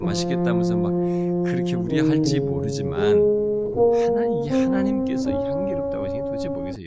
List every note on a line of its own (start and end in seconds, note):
0.02 1.88 F3
1.88 2.24 D#3
2.24 2.96 C#3
2.96 3.71 G#3
3.75 4.49 A#3
4.49 5.24 C4
5.25 6.75 C#4